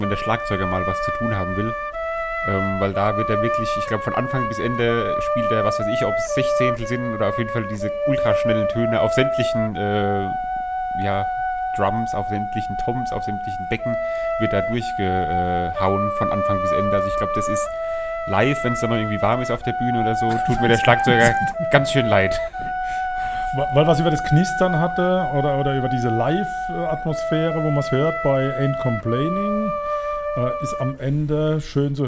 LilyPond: \new Staff \with { instrumentName = "flute" } { \time 4/4 \tempo 4 = 62 d''2 e''4 d''4 | cis''4 d''4 e''8 d''8 cis''4 | d''4 e''4 fis''2~ | fis''2~ fis''16 e''4 fis''8.~ |
fis''16 d''2 e''4.~ e''16~ | e''16 fis''4 g''4 e''4 fis''8.~ | fis''1 | e''2 d''2 | }